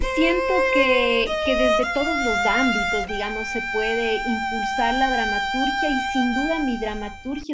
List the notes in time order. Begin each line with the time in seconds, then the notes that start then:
0.02 C5
1.26 D#5
1.82 F5
3.08 G5